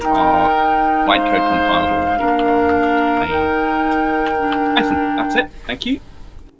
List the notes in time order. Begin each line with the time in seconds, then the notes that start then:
0.00 D#4 A#4 G5
1.08 G#3 C5 F5
2.17 A#3 D4 A#4
3.27 D#3 D#4 G5
4.38 D4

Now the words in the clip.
are byte code compiled already rather than just plain Python. That's it. Thank you.